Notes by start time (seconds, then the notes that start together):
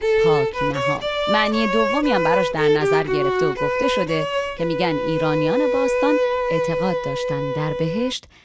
0.01 A4
0.52 B4
0.73 C#5
1.01 D5
1.51 C#5
2.02 B4
2.56 A4
2.79 G4
3.07 F#4
3.56 B4
4.07 C#5
4.58 B4